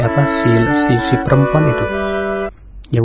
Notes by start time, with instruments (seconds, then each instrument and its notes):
0.00 bassoon C#4, clarinet E4, oboe A4, flute E5
0.62 clarinet D4, bassoon D4, flute F#5
0.94 bassoon C#4, clarinet E4
1.25 bassoon B3, clarinet F#4, oboe B4, flute D5
1.57 bassoon A3
1.86 bassoon G3, clarinet G4, flute E5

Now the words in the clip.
apa si si, si perempuan itu. Ya